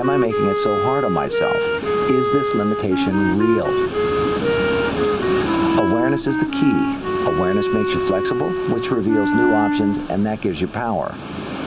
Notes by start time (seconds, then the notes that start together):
0.00 F#4
0.28 G#4
1.29 A#4
1.82 G#4
2.87 C#4
3.09 D#4
3.36 F4
3.61 F#4
3.90 G#4
4.40 A#4
4.93 G#4
5.19 F#4
5.44 E4
6.22 D#4
6.46 C#4
7.01 F#4
9.04 D4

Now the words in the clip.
am I making it so hard on myself? Is this limitation real? Awareness is the key. Awareness makes you flexible, which reveals new options, and that gives you power.